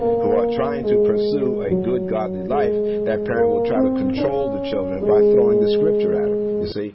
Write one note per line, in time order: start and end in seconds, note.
0.00 0.82 A#3
0.82 1.66 G#3
1.69 2.50 F#3
2.50 3.33 G#3
3.35 3.74 A#3
3.74 4.16 C4
4.17 5.00 C#4
5.01 6.67 G#3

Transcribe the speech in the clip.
who are trying to pursue a good godly life, that parent will try to control the children by throwing the scripture at them. You see?